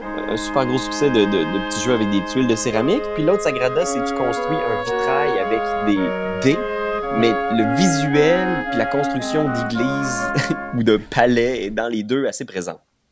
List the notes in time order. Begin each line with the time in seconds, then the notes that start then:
0.00 G#3 D#4 C5 G#5
2.67 G#4 D#5
3.75 C#4 C#5 F5
4.34 B3
4.84 A#3 F#4 F#5
5.37 G#3 G#4 F5
5.93 F#3 A#4 D#5
6.47 G#3 G#4 C5
7.01 C#3 C#5 F5
7.56 C#4 G#4
8.08 C4 D#4 F#5
8.63 C#4 F5
9.16 G#3 C4 D#5
9.45 F#4
9.71 C#3 G#3 F4 C#5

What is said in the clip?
un super gros succès de, de, de petits jeux avec des tuiles de céramique. Puis l'autre, Sagrada, c'est tu construis un vitrail avec des dés, mais le visuel puis la construction d'église ou de palais est dans les deux assez présent.